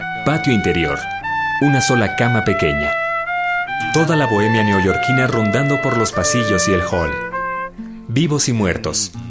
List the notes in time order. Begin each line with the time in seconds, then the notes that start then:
0.00 F#5
1.01 G5
1.22 A5
1.62 G5
2.05 F#5
2.46 E5
3.26 F5
3.67 G5
4.10 A5
4.87 F5
5.31 E5
6.12 D5
6.91 B4
7.32 C5